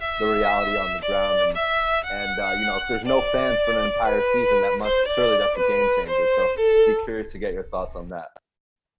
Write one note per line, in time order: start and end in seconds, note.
0.00 1.01 E5
1.02 1.52 D5
1.54 2.03 E5
2.03 3.04 F#5
3.05 4.04 D5
4.04 4.80 B4
4.84 5.05 C5
5.05 5.55 D5
5.55 6.05 B4
6.07 6.56 C5
6.56 7.07 A4